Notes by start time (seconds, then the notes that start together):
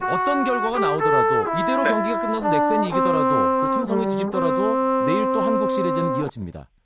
0.00 F#4
0.74 G4
0.99 A4
1.46 E4
2.41 D4
2.91 C4
3.86 G3
4.32 C4